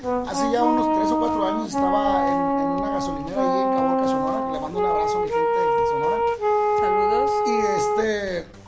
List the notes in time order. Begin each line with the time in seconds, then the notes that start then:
0.00 B3
0.29 C#4
0.57 D#4
1.67 C#4
3.30 C4
4.73 G#4
5.28 A#4
6.37 G#4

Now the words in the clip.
hace ya unos 3 o 4 años estaba en, en una gasolinera ahí en Caborca, Sonora, que le mando un abrazo a mi gente de Sonora. Saludos. Y este,